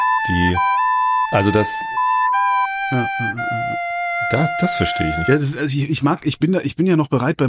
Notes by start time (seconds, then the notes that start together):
0.00 A5
0.53 G5
0.76 A5
2.32 G5
3.36 F5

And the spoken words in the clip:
die, also das, Ja. Das, das verstehe ich nicht. ja das, also ich, ich mag, ich bin da, ich bin ja noch bereit, bei